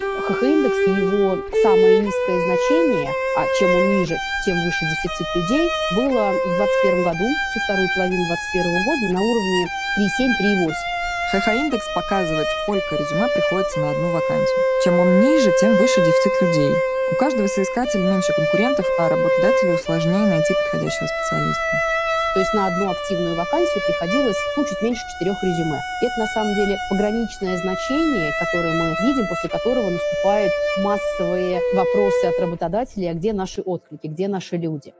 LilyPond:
\new Staff \with { instrumentName = "violin" } { \time 4/4 \tempo 4 = 59 g'4. a'8 b'4 c''4 | g''4 dis''4 c''4 g''4 | gis''4 ais''8 g''4 f''4 dis''8~ | dis''8 d''4 c''2~ c''8~ |
c''4. d''4 c''4 d''8~ | d''8 e''2 d''4.~ | d''8 fis''2~ fis''8 e''4~ | e''4 d''2 b'4 | }